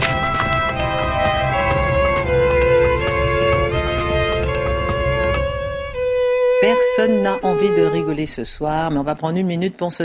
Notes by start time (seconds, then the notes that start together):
0.00 E5
0.75 D#5
1.52 C#5
2.25 B4
3.00 C#5
3.70 D#5
4.46 C#5
5.94 B4
7.41 G#4